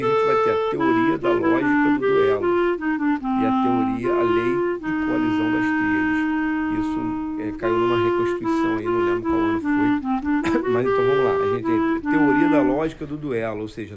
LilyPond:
\new Staff \with { instrumentName = "clarinet" } { \time 4/4 \tempo 4 = 150 a'2 e'4 f'8 e'8 | d'4 g'4 f'4 dis'8 d'8 | c'2 f'2 | dis'1~ |
dis'2. f'4~ | f'4 e'4 f'4 e'4 | d'4 c'8 d'8 e'8 fis'8 g'4~ | g'4 e'4 d'2 | }